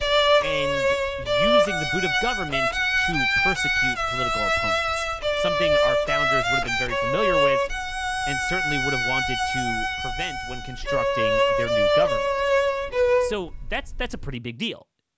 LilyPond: \new Staff \with { instrumentName = "violin" } { \time 4/4 \tempo 4 = 144 d''4 cis''2 d''4 | fis''2 e''8 fis''4 g''8~ | g''8 fis''4 e''2~ e''8~ | e''8 d''2 e''4 f''8 |
g''8 cis''2 fis''4.~ | fis''1~ | fis''2 cis''2 | d''4 cis''2 b'4 | }